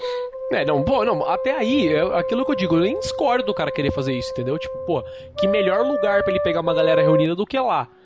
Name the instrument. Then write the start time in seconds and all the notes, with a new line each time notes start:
horn
0.00 B4
0.31 C5
5.35 D5
6.63 C5